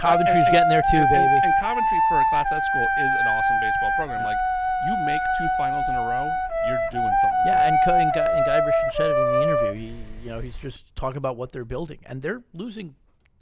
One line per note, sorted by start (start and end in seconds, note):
0.00 0.81 F5
0.81 1.62 G5
1.63 2.43 A5
2.43 4.05 G5
4.06 6.49 F#5
6.49 6.90 E5
6.92 7.10 F#5
7.10 7.30 G5
7.31 8.11 F#5
8.11 8.92 E5
8.94 9.75 D5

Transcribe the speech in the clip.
Coventry's getting there too, and- baby. And, Coventry for a Class S school is an awesome baseball program. Like you make two finals in a row, you're doing something. yeah and Co- and, Guy, and Guybrush said it in the interview he you know he's just talking about what they're building and they're losing